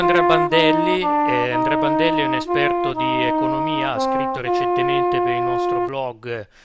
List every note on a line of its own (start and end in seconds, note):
0.00 0.49 F4
0.49 0.98 D#4
0.98 1.48 D4
1.48 2.44 D#4
2.44 2.92 F4
2.92 3.90 D#4
3.91 4.40 C4
4.42 5.89 F4